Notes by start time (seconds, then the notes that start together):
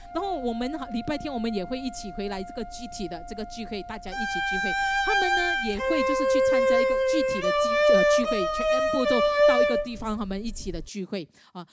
0.00 F5
4.11 G5
5.78 C5
7.41 D5
8.24 D#5
9.04 D5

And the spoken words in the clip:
然后我们礼拜天我们也会一起回来这个具体的这个聚会，大家一起聚会。他们呢也会就是去参加一个具体的聚呃聚会，全部都到一个地方，他们一起的聚会啊。